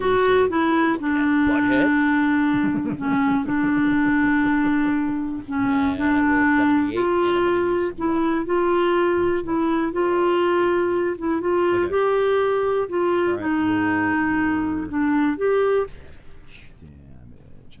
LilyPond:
\new Staff \with { instrumentName = "clarinet" } { \time 4/4 \tempo 4 = 121 fis'4 e'4 d'2~ | d'2 cis'4 d'4~ | d'2. cis'4 | d'2 f'2 |
e'4 f'2 e'4 | f'2~ f'8 e'8 f'4 | g'2 f'4 dis'4~ | dis'2 d'4 g'4 | }